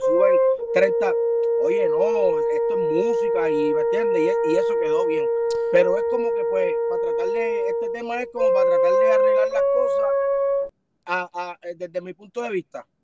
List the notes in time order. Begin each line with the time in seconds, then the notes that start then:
0.00 C5
0.59 A#4
8.35 C5
9.50 C#5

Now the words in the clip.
suben 30. Oye, no, esto es música y me entiendes, y, y eso quedó bien. Pero es como que, pues, para tratar de, este tema es como para tratar de arreglar las cosas a- a- desde mi punto de vista.